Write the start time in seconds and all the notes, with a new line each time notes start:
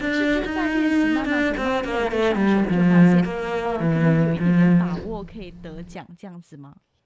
0.00 D4
0.44 D#4
1.25 D4
1.57 C4
1.84 A#3
2.11 A3
2.35 G3
2.69 F3
3.23 A#3
3.79 E3
4.39 F3